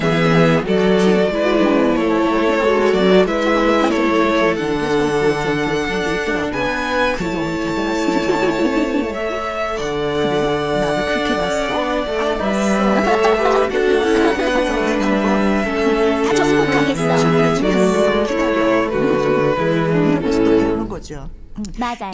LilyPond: <<
  \new Staff \with { instrumentName = "violin" } { \time 4/4 \tempo 4 = 92 e''4 d''2 cis''4~ | cis''8 d''8 e''4 cis''4 fis''4~ | fis''2 gis''4 a''4~ | a''2 e''4 fis''4~ |
fis''2. e''4~ | e''4 fis''2 e''4~ | e''4 fis''4 e''4 d''4 | cis''4 b'2 a'4 | }
  \new Staff \with { instrumentName = "violin" } { \time 4/4 gis'4 a'4 b'4 a'4~ | a'4 b'4 a'2~ | a'2 b'4 cis''4~ | cis''2. d''4~ |
d''1 | cis''8 b'8 a'4 b'2 | a'2 gis'4 fis'4 | e'4 fis'4 e'8 d'8 cis'4 | }
  \new Staff \with { instrumentName = "viola" } { \time 4/4 b4 fis'4 e'2 | fis'4 e'2 d'4~ | d'2. e'4~ | e'2 a'2~ |
a'2 d'8 a'8 b'4 | a'8 g'8 fis'8 e'8 d'2 | cis'4 d'8 cis'8 b4 a4~ | a2 gis4 e4 | }
  \new Staff \with { instrumentName = "cello" } { \time 4/4 e4 fis4 gis4 a4 | gis8 fis8 gis4 a4 d4~ | d4 d'4 b4 a4~ | a2. d4~ |
d4 d'8 cis'8 b8 a8 g4 | a4 d'8 cis'8 b8 a8 g4 | a4 d4 e4 fis8 gis8 | a4 d4 e4 a,4 | }
>>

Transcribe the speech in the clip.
또래들하고 가면 같이, 음. 뭐, 해갖고 줄을 한참 하고, 뒤에는 맞아요, 줄을 길게 서 있고, 좀 이렇게 그런 게 있더라고요. 그래도 어머니 대단하십니다. 오. 허, 그래? 나를 그렇게 봤어? 알았어. 내가 철저하게 배워서 가서 내가 한번 다 정복하겠어. 주문해 주겠어. 음. 기다려. 라고 하셨군요. 이러면서 또 배우는 거죠. 음. 맞아요.